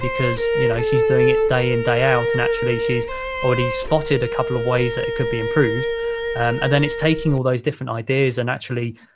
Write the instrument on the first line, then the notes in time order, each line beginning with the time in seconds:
viola
0.00 C5
0.37 A#4
0.77 A4
1.53 A#4
3.07 C5
3.88 A#4